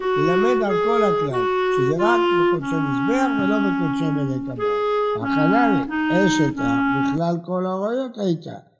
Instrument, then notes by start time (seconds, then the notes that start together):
clarinet
0.00 F#4
0.65 G#4
1.30 F#4
1.96 F4
2.58 C#4
4.57 G#4
5.20 C#4
5.87 D#4
6.53 C#4